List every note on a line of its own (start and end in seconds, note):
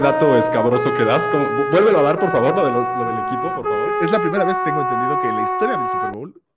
0.00 0.70 D#4
0.72 2.17 G#4
2.17 3.61 F#4
3.63 4.35 G#4
4.35 6.14 F#4